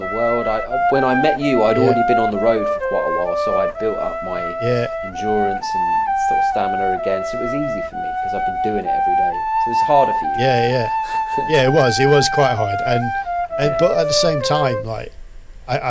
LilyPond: \new Staff \with { instrumentName = "flute" } { \time 4/4 \tempo 4 = 129 e''4. f''8 g''4 e''4 | f''4 e''8 d''8 c''4 d''4 | e''2. fis''4 | a''4 g''4 fis''4 e''4~ |
e''4 fis''2 g''4 | a''2 g''4 a''4~ | a''4 g''2 f''4 | g''8 f''8 e''4 d''4 c''4 | }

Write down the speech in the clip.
the world. I, I when I met you, I'd Yeah. already been on the road for quite a while, so I'd built up my yeah endurance and sort of stamina again. So it was easy for me because I've been doing it every day. So it was harder for you. Yeah, yeah, yeah. It was. It was quite hard, and and Yeah. but at the same time, like I,